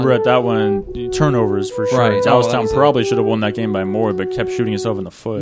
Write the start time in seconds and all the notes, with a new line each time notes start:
0.00 A4
0.40 G4
0.86 F#4
1.71 B4
2.53 A4
2.94 G4
3.40 F#4